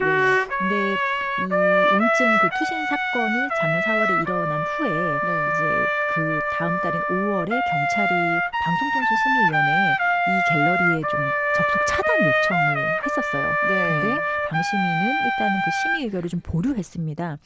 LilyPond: \new Staff \with { instrumentName = "trumpet" } { \time 4/4 \tempo 4 = 120 fis'4 cis''2 d''4 | e''4 fis''2 e''4~ | e''8 d''2.~ d''8~ | d''2. f''4~ |
f''4 ais''4 a''4 g''4 | f''2 d''2 | dis''4 f''8 dis''8 d''2~ | d''4 g''2. | }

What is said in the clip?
네. 근데 이 우울증 그 투신 사건이 작년 4월에 일어난 후에 네. 이제 그 다음 달인 5월에 경찰이 방송통신심의위원회에 이 갤러리에 좀 접속 차단 요청을 했었어요. 네. 근데 방심위는 일단은 그 심의 의결을 좀 보류했습니다.